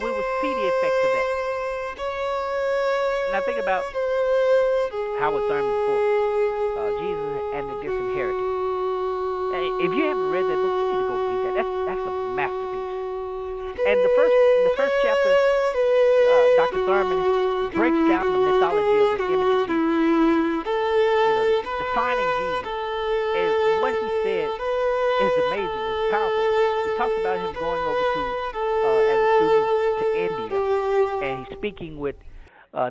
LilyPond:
\new Staff \with { instrumentName = "violin" } { \time 4/4 \tempo 4 = 61 c''2 cis''2 | c''4 gis'2. | fis'1~ | fis'2 b'4 cis''4 |
b'4 fis'4 e'8 fis'8 gis'8 fis'8 | e'4 a'4 b'4 a'4~ | a'4 b'4 a'2 | b'4 a'2 g'4 | }